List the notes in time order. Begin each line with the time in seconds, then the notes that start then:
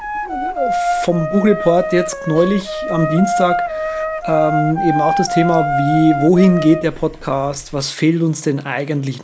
0.00 G#5
0.27 F#5
0.54 F5
1.08 D#5
2.09 C#5
2.64 D#5
3.16 F5
3.67 D#5
4.21 F5
4.75 G5
5.26 F5
6.33 D#5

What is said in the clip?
äh, vom Buchreport jetzt neulich am Dienstag ähm, eben auch das Thema, wie, wohin geht der Podcast, was fehlt uns denn eigentlich